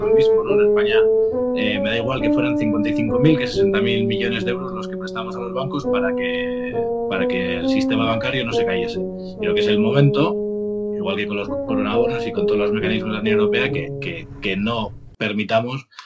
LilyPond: \new Staff \with { instrumentName = "tuba" } { \time 4/4 \tempo 4 = 136 a4 gis4 a4 b4 | cis'4 d'2 b4 | g2 fis2~ | fis4~ fis16 b2 ais8.~ |
ais16 b4 c'4 cis'4 ais8.~ | ais16 fis4 gis2~ gis8.~ | gis2 cis'8 c'8 ais4 | gis4 fis4 gis4 cis4 | }